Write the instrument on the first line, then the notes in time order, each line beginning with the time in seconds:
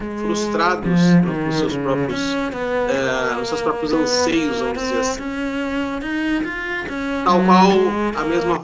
cello
0.00 G#3
0.85 F3
1.27 D#3
1.70 C#3
2.10 C#4
2.52 B3
2.98 A#3
3.90 B3
4.33 A#3
4.75 C4
5.18 C#4
6.01 D#4
6.44 F4
6.88 C#4
7.28 F#3
7.72 G#3
8.13 A#3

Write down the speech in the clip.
frustrados nos, nos seus próprios uh, nos seus próprios anseios, vamos dizer assim. Tal qual a mesma